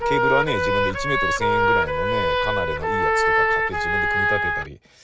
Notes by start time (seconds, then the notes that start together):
0.00 A#4
0.46 B4
0.94 C#5
1.40 A#4
1.86 B4
2.81 A4
3.71 G#4